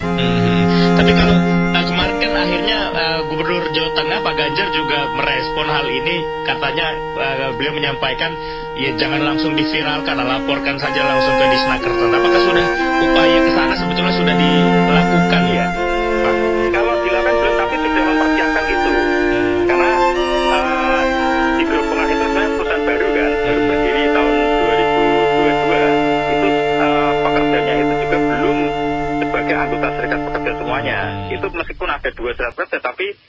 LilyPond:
<<
  \new Staff \with { instrumentName = "violin" } { \time 4/4 \tempo 4 = 61 f''2. g''4~ | g''1~ | g''2. gis''4 | g''2 f''2~ |
f''4 d''4 g''2 | a''8 ais''8 g''4 a''4 f''4~ | f''1~ | f''1 | }
  \new Staff \with { instrumentName = "violin" } { \time 4/4 gis'2 ais'2~ | ais'1~ | ais'2. c''4 | cis''4 c''8. ais'16 a'2 |
c''4 ais'2. | c''8 d''8 c''8 ais'8 a'2~ | a'1~ | a'1 | }
  \new Staff \with { instrumentName = "viola" } { \time 4/4 c'2 d'4 dis'4~ | dis'1~ | dis'1 | f'4 e'4 c'2 |
f'2 dis'4 f'4~ | f'4 e'2 d'4~ | d'1~ | d'1 | }
  \new Staff \with { instrumentName = "cello" } { \time 4/4 f2 ais4 dis4~ | dis1~ | dis4 dis'4 cis'4 c'4 | ais4 c'4 f2 |
a4 ais4 dis'4 d'4 | c'2 cis'4 d'4~ | d'4 d2.~ | d1 | }
>>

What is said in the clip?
Hmm. Tapi kalau uh, kemarin kan akhirnya uh, Gubernur Jawa Tengah Pak Ganjar juga merespon hal ini, katanya uh, beliau menyampaikan ya jangan langsung diviralkan, laporkan saja langsung ke Disnaker. Apakah sudah upaya ke sana sebetulnya sudah dilakukan? Iya. Pak. Hmm. Kalau dilakukan belum, tapi sudah mempersiapkan itu. Hmm. Karena uh, di Gerobongan itu sebenarnya perusahaan baru kan, hmm. baru berdiri tahun 2022. Itu uh, pekerjanya itu juga belum sebagai anggota serikat pekerja semuanya. Hmm. Itu meskipun ada dua serikat pekerja, tapi